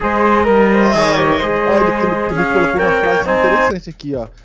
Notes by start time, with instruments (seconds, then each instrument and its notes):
0.00 cello G#3, trombone G#4, flute C5, trumpet D#5
0.44 cello G3, trombone A#4, flute A#4
0.72 flute C5
0.94 cello D#3, trombone G#4, flute C#5
1.16 trombone G4
1.38 cello G#3, trombone G#4, flute C5
2.30 cello C#4, trumpet F5
2.36 flute C#5
2.76 cello C4, trombone A#4, trumpet G5
3.05 cello A#3
3.24 cello C4, trombone D#4, flute C5, trumpet G#5